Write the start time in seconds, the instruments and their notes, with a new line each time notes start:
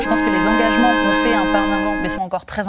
0.00 bassoon G#3, clarinet D#4, oboe C5, flute G#5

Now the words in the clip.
Je pense que les engagements ont fait un pas en avant, mais sont encore très